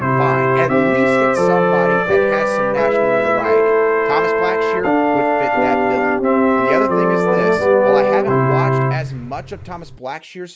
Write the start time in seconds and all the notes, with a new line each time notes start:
0.00 C3 E4 G4 C5
0.68 C4 G4 C5 E5
1.35 F3 A4 D5
2.06 G3 G4 B4
2.75 G#3 E4 E5
3.42 A3 A4 C5
4.83 D4 F5
5.52 B3 G4
6.19 C4 E5
6.88 F3 A4 D5
7.23 B3
7.42 A3
7.57 G3 B3 G4
8.26 C3 E4 C5